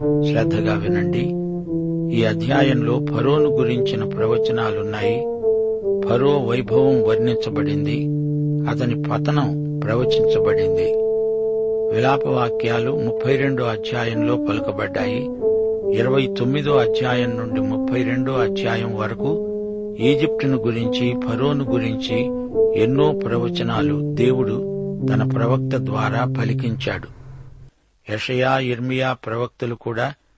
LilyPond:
\new Staff \with { instrumentName = "tuba" } { \time 4/4 \tempo 4 = 72 d8 e8 f4 e4 d4 | a8 g8 a4 ais8 a8 g4 | a4 d2. | a1~ |
a4 d'8 cis'8 b8 a8 g4 | a8 b8 c'4 g4 gis4 | a4 b4 c'8 b8 a8 g8 | f8 d8 g4 c2 | }